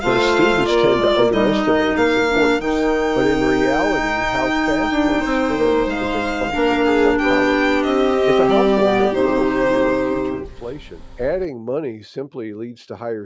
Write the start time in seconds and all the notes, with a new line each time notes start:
0.00 A3 F4 C5 F5
0.65 A#3 A#4 D5
0.98 G#3
1.16 A#3
1.30 G3 D#4 D#5
1.65 D#3
1.96 A#3 F5
2.28 D4
2.59 D#3 D#4 G5
3.93 D#4
4.90 D4
5.20 C4 C5
5.57 A#3
5.86 G#3 F5
6.51 A#3 D4 A#4
6.84 G#4
7.18 B3 G4 G5
7.82 C4 D#5
8.16 C4
8.48 G3 D5
8.80 B3
9.12 C3 D#4 C5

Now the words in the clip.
Thus, students tend to underestimate its importance. But in reality, how fast one spends is a function of psychology. If a household had little fear of future inflation, adding money simply leads to higher